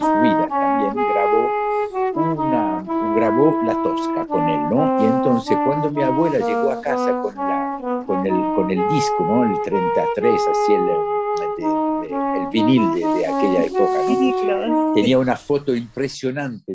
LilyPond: \new Staff \with { instrumentName = "saxophone" } { \time 4/4 \tempo 4 = 127 dis'4 cis'4 gis'2 | fis'8 e'8 dis'4 e'2~ | e'4 d'4 c'4. d'8~ | d'8 dis'4 ais4 b4 cis'8~ |
cis'8 b8 cis'8 dis'4 gis'4.~ | gis'8 ais'4 gis'2~ gis'8~ | gis'8 dis'4 cis'4 dis'8 e'8 dis'8 | cis'4 fis'2 dis'4 | }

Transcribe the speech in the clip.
su vida, también grabó una, grabó La Tosca con él, ¿no? Y entonces cuando mi abuela llegó a casa con la con el, con el disco, ¿no? El 33, así el, el vinil de, aquella época, ¿no? Tenía una foto impresionante